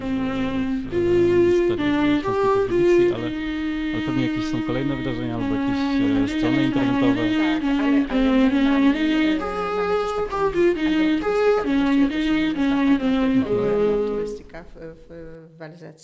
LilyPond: \new Staff \with { instrumentName = "viola" } { \time 4/4 \tempo 4 = 134 c'2 f'2 | d'4 g'4 f'4 dis'4~ | dis'1 | cis'2 dis'4 cis'4 |
dis'4 cis'4 c'4 cis'4 | dis'4 gis'2 g'8 f'8 | dis'4 gis'4 cis'4 dis'4 | cis'4 c'4 gis2 | }